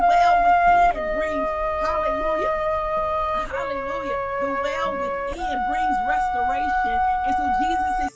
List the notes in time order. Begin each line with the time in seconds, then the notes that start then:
0.00 F5
0.93 D#5
3.50 C#5
5.37 F#5